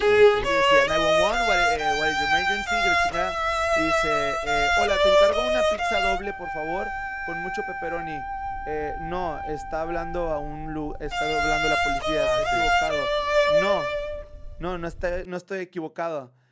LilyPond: \new Staff \with { instrumentName = "violin" } { \time 4/4 \tempo 4 = 135 gis'4 cis''4 dis''4 f''4 | g''2 f''4 e''4~ | e''2 f''4 d''4 | dis''4 f''4 g''2~ |
g''1~ | g''1~ | g''4 f''2 dis''4 | f''4 d''2. | }